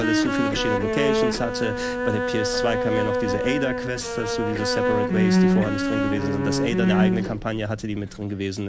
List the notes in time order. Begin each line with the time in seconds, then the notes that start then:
0.00 D#4
0.25 C#4
0.55 B3
0.81 A3
1.35 B3
4.01 A#3
4.58 B3
5.09 F#3
5.64 C#4
6.16 C#3
6.70 F#3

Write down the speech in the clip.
weil es so viele verschiedene Locations hatte. Bei der PS2 kam ja noch diese Ada-Quest, das ist so diese Separate Ways, die vorher nicht drin gewesen sind, dass Ada eine eigene Kampagne hatte, die mit drin gewesen